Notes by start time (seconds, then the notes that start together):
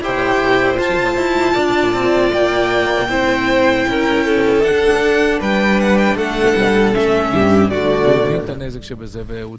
0.00 E4 G4 C5 G5
0.75 F4 A5
1.16 E4
1.53 D4 D5
1.93 C4
2.32 A#3 G5
3.08 C4 E4 C5
3.87 C#4 A#4
4.25 A4
4.62 D4 F#5
5.39 G3 B4 G5
5.80 F#5
5.97 G5
6.15 A3 A4 F#5
6.56 G3
6.93 A3 C#4 E5
7.32 G2 G4
7.69 D3 A3 F#4 D5